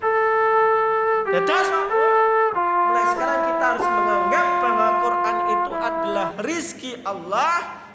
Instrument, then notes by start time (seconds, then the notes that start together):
trombone
0.01 A4
1.25 G4
1.89 A4
2.54 F4
3.16 E4
3.81 F4
5.70 E4